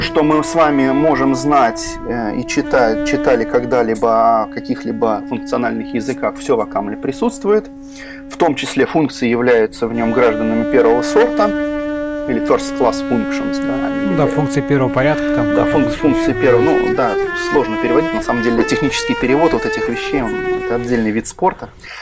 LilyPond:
\new Staff \with { instrumentName = "cello" } { \time 4/4 \tempo 4 = 92 e'1 | d'2 cis'2~ | cis'1~ | cis'2.~ cis'16 d'8.~ |
d'2.~ d'16 cis'8.~ | cis'2. d'4~ | d'8 e'8 fis'4 g'8 f'8 e'4 | f'8 a'8 ais'8 e'8 a'8 g'8 fis'4 | }